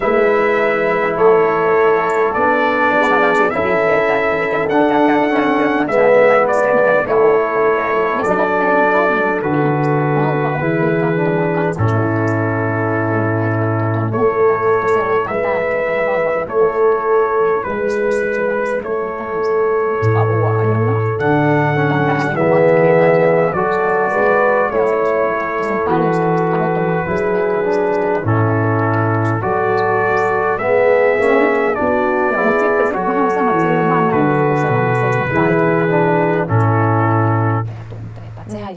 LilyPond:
<<
  \new Staff \with { instrumentName = "trumpet" } { \time 4/4 \tempo 4 = 51 e''4 cis''4 d''4 e''4 | fis''4 e''8 d''8 cis''4 d''4 | b'2 a'2 | cis''4 e''4 cis''4 b'4 |
cis''2 fis''4 e''4 | d''4 cis''4 b'2 | a'4 d''4 e''4 d''4 | cis''4 b'2 a'4 | }
  \new Staff \with { instrumentName = "horn" } { \time 4/4 b'4 a'4. gis'8 a'4~ | a'4 b'4 a'2~ | a'4 gis'4 e'2 | a'4 b'4 a'4 b'4 |
a'2. gis'4 | a'8 b'8 cis''8 a'4. gis'4 | e'4 a'4 gis'4 fis'8 gis'8 | a'2 gis'4 e'4 | }
  \new Staff \with { instrumentName = "trombone" } { \time 4/4 e'2 d'4 e'4 | d'8 cis'8 b4 e'4 d'4 | fis'4 e'8 d'8 cis'2 | e'1~ |
e'2 d'8 cis'8 b4 | fis'4 e'4 fis'4 e'8 d'8 | cis'4 fis'4 b8 cis'8 d'8 e'8 | fis'2 e'8 d'8 cis'4 | }
  \new Staff \with { instrumentName = "tuba" } { \time 4/4 gis4 a4 b4 cis'4 | d'4 gis4 a4 fis4 | d4 e4 a,2 | a4 gis4 a4 gis4 |
a4 a,4 d4 e4 | fis8 gis8 a4 e4 fis4 | a,4 fis4 gis8 ais8 b4 | fis8 e8 d8 b,8 e4 a,4 | }
>>